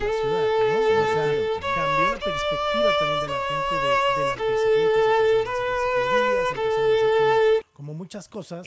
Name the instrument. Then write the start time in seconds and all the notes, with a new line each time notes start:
violin
0.00 A4
1.61 C#5
2.20 D5
3.27 C#5
4.38 A4
5.45 B4
6.56 A4